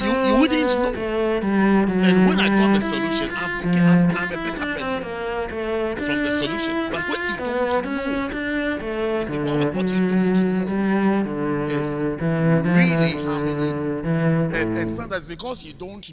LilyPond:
\new Staff \with { instrumentName = "cello" } { \time 4/4 \tempo 4 = 128 c'4 b4 a4 g4 | fis4 g4 e'4 f'8. f16~ | f8. f'8 e'8 d'8 c'8 ais4 a16~ | a8. d'4 e'4 f'4 b16~ |
b8. cis'4 d'4 a4 d16~ | d8. fis2 g4~ g16 | d2 e4 f8 e8 | d2 e4 a,4 | }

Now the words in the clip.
you, you wouldn't know. And when I got the solution, I became, I'm, I'm a better person from the solution. But when you don't know, you see, what, what you don't know is really harming you. And, and sometimes because you don't